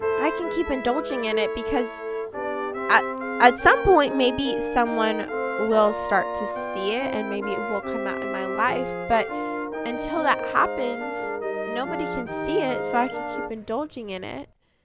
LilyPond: <<
  \new Staff \with { instrumentName = "trumpet" } { \time 4/4 \tempo 4 = 142 c''4 e''4. d''8 cis''4~ | cis''4. d''4 e''4 f''8~ | f''8 g''4 gis''2 g''8~ | g''8 f''4 ais''2 g''8~ |
g''4. f''4 e''4.~ | e''8 f''2~ f''8 g''4~ | g''4 f''2 dis''4 | f''4 g''4 f''2 | }
  \new Staff \with { instrumentName = "horn" } { \time 4/4 a'4 b'8 a'8 b'4 a'4~ | a'4. g'2 gis'8~ | gis'8 ais'4 gis'4 ais'4.~ | ais'8 c''4 d''2~ d''8~ |
d''8 c''8 ais'4. c''4.~ | c''2 ais'2 | c''2 ais'2 | gis'4 g'4 c''4 ais'8 gis'8 | }
  \new Staff \with { instrumentName = "trombone" } { \time 4/4 e'1~ | e'4. d'4 c'4.~ | c'8 cis'4 dis'4 ais4 dis'8~ | dis'8 c'4 f'2~ f'8~ |
f'8 e'4 f'4 g'4.~ | g'8 gis'4 g'8 f'4 dis'4~ | dis'2 d'4 dis'4 | d'4 dis'2 d'4 | }
  \new Staff \with { instrumentName = "tuba" } { \time 4/4 a4 gis2 a4~ | a4. b4 c'4.~ | c'8 ais4 c'4 d'4 dis'8~ | dis'8 a4 ais2 b8~ |
b8 c'4 cis'4 c'4.~ | c'8 f4 a8 d'4 dis'8 d'8 | c'8 ais8 gis4 ais8 gis8 g4 | f4 dis4 gis4 ais4 | }
>>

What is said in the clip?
I can keep indulging in it because at at some point maybe someone will start to see it and maybe it will come out in my life, but until that happens, nobody can see it, so I can keep indulging in it